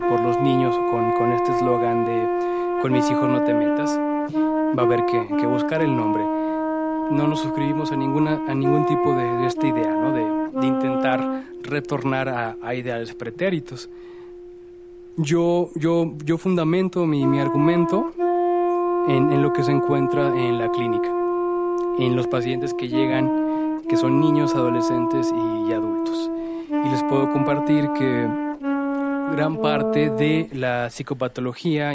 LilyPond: \new Staff \with { instrumentName = "saxophone" } { \time 4/4 \tempo 4 = 63 f'2. d'4~ | d'8 dis'8 f'8 d'8 dis'2~ | dis'4 f'4 dis'4 c'4 | f'1~ |
f'2 e'4 f'4~ | f'1 | dis'4 e'2. | d'2 cis'4 a4 | }